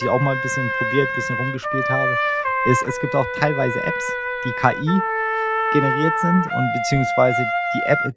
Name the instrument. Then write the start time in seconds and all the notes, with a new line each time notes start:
trumpet
0.00 C5
1.63 D5
2.43 C5
2.86 B4
4.86 A4
6.49 F5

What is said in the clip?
ich auch mal 'n bisschen probiert, bisschen rumgespielt habe, ist, es gibt auch teilweise Apps, die KI generiert sind und beziehungsweise die App